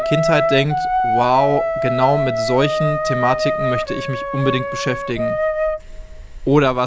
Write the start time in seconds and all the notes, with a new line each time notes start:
0.00 E5
0.67 F#5
1.32 E5
2.57 D#5
3.86 C#5
5.15 D#5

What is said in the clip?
Kindheit denkt, wow, genau mit solchen Thematiken möchte ich mich unbedingt beschäftigen. Oder war